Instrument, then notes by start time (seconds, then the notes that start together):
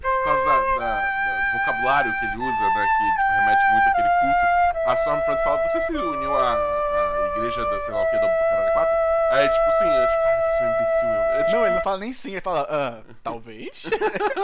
flute
0.03 C5
0.79 G5
2.39 A5
3.17 G5
3.93 F5
4.73 E5
5.93 D5
7.90 E5